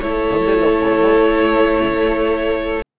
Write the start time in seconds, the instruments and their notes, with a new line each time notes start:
0.00 cello A3, viola E4, violin A4 C#5